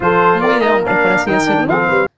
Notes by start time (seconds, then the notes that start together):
0.00 F3 F4 A4 C5
0.40 A#3 A#4 D5
0.60 D#4 D#5
0.85 D4 F5
1.26 D#3 D#4 G5
1.46 D4
1.67 F3 C4 A4 F5
1.87 G3 B4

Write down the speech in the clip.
muy de hombres, por así decirlo.